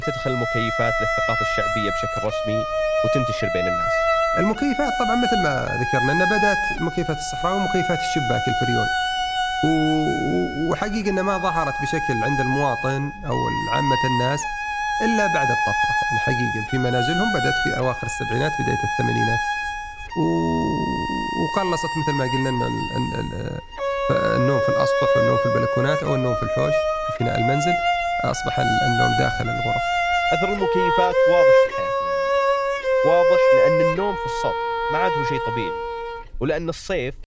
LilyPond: \new Staff \with { instrumentName = "violin" } { \time 4/4 \tempo 4 = 53 e''2 dis''4 e''4 | fis''4 gis''4 fis''2~ | fis''4.~ fis''16 gis''2 ais''16~ | ais''8. gis''2 fis''4 gis''16~ |
gis''4.~ gis''16 ais''2~ ais''16~ | ais''4 cis''2 dis''4 | f''4 fis''4 f''4 ais'8 c''8 | cis''4 c''4 ais'2 | }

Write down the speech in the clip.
تدخل المكيفات للثقافة الشعبية بشكل رسمي وتنتشر بين الناس. المكيفات طبعا مثل ما ذكرنا إنها بدأت مكيفات الصحراء ومكيفات الشباك الفريون. وحقيقة إنها ما ظهرت بشكل عند المواطن أو عامة الناس إلا بعد الطفرة يعني حقيقة في منازلهم بدأت في أواخر السبعينات بداية الثمانينات. وقلصت مثل ما قلنا انه النوم في الأسطح والنوم في البلكونات أو النوم في الحوش في فناء المنزل أصبح النوم داخل الغرف. أثر المكيفات واضح في حياتنا اليوم. واضح لأن النوم في السطح ما عاد هو شيء طبيعي ولأن الصيف